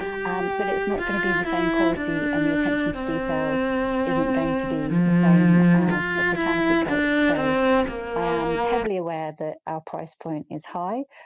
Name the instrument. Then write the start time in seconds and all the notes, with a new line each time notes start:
cello
0.00 G4
0.98 F4
1.44 E4
1.96 D4
2.94 C4
4.90 F3
5.90 F4
6.35 E4
6.89 D4
7.36 C4
7.88 A#3